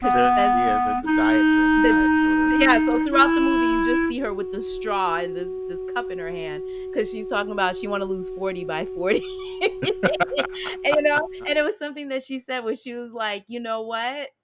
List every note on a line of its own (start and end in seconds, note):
0.02 1.03 B3
1.03 3.10 D#4
3.10 4.12 E4
4.12 11.62 F#4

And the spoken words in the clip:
Because she says yeah, the, the diet drink, the, diet soda. Yeah, so right. throughout the movie, you just see her with the straw and this this cup in her hand because she's talking about she want to lose forty by forty, and, you know. And it was something that she said where she was like, you know what?